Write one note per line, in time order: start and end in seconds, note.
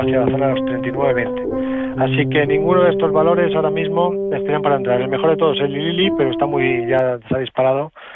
0.00 0.49 C3
0.49 0.98 C4
0.99 1.48 B3
1.50 1.95 C4
1.95 2.44 C3
2.45 6.02 G3
6.03 6.51 E4
6.51 6.99 F4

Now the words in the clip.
hacia la zona de los 39.20. Así que ninguno de estos valores ahora mismo estarían para entrar. El mejor de todos es el Lili, pero está muy ya se ha disparado